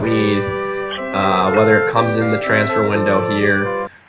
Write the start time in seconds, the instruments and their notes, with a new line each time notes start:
0.01 tuba G3, trombone G4, horn B4, trumpet D5
0.95 tuba C4, horn C5, trumpet E5
1.22 tuba B3
1.44 tuba A3, trombone A4, trumpet F5
1.93 tuba B3, trombone G4, horn D5, trumpet G5
2.20 trumpet F5
2.42 tuba C4, trumpet E5
2.66 trombone A4, horn C5
2.82 trombone A#4
2.92 tuba F3, trombone A4, trumpet D5
3.38 tuba G3, trombone G4, horn B4
3.64 trombone F4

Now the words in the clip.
we need, uh, whether it comes in the transfer window here,